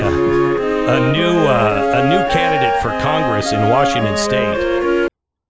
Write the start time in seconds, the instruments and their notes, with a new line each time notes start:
0.00 cello C#3, viola F4, clarinet G#4, flute C#5
0.58 cello C4, viola D#4, flute D#5
0.87 clarinet A#4
1.14 cello G#3, viola G#4, clarinet C5
1.70 cello C#4, clarinet C#5, flute F5
2.27 cello C4, viola A#4, flute G5
2.56 cello A#3
2.83 cello C4, viola G#4, clarinet D#5, flute G#5
3.43 cello C#4, flute F5
3.69 clarinet C#5
3.99 cello G#3, flute D#5
4.26 clarinet C5
4.52 cello A#3, viola F4, flute C#5
4.81 cello C#4, clarinet A#4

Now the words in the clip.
uh, a new uh, a new candidate for Congress in Washington State,